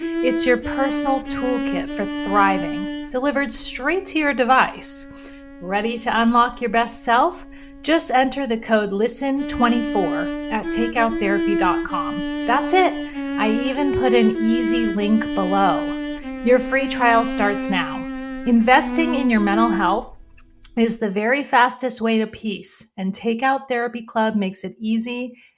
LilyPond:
\new Staff \with { instrumentName = "viola" } { \time 4/4 \tempo 4 = 96 e'4 d'4 cis'4 d'4~ | d'4 cis'2.~ | cis'1~ | cis'2. d'4~ |
d'4 e'8 d'16 e'4~ e'16 d'4~ | d'4 cis'4 fis'4 e'4 | d'2 c'2~ | c'2 b4 e'4 | }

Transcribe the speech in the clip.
It's your personal toolkit for thriving, delivered straight to your device. Ready to unlock your best self? Just enter the code LISTEN24 at takeouttherapy.com. That's it. I even put an easy link below. Your free trial starts now. Investing in your mental health is the very fastest way to peace, and Takeout Therapy Club makes it easy